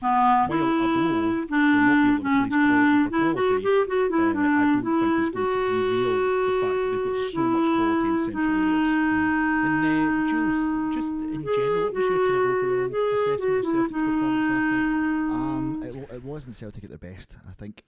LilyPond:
\new Staff \with { instrumentName = "clarinet" } { \time 4/4 \tempo 4 = 121 b4 e'2 d'4~ | d'8 cis'8 d'4~ d'16 e'8 fis'8 g'8 fis'16~ | fis'16 e'8 d'4 e'4 fis'4~ fis'16~ | fis'2~ fis'8. e'4~ e'16~ |
e'8. dis'2.~ dis'16~ | dis'2. gis'4 | fis'2 gis'4 fis'8 e'8 | dis'1 | }